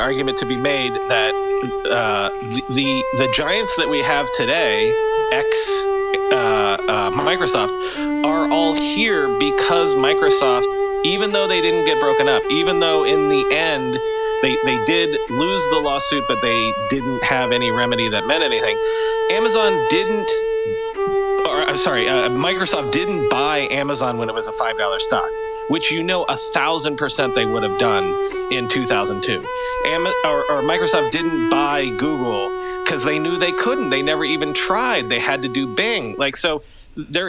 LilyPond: \new Staff \with { instrumentName = "violin" } { \time 4/4 \tempo 4 = 53 g'2~ g'8 c''8 b'4 | a'4 g'4 fis'4 d'4 | g'2 a'4 g'4 | a'4. b'8 cis''4 b'4 |
a'2~ a'8 g'8 fis'4 | gis'4 a'2. | g'4 fis'4 b'4 a'8 e'8 | fis'1 | }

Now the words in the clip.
argument to be made that uh, the, the the giants that we have today, ex uh, uh, Microsoft, are all here because Microsoft, even though they didn't get broken up, even though in the end they they did lose the lawsuit, but they didn't have any remedy that meant anything. Amazon didn't or I'm sorry, uh, Microsoft didn't buy Amazon when it was a five dollar stock, which you know a thousand percent they would have done in 2002. Am- or, or Microsoft didn't buy Google because they knew they couldn't. They never even tried. They had to do Bing. Like so, there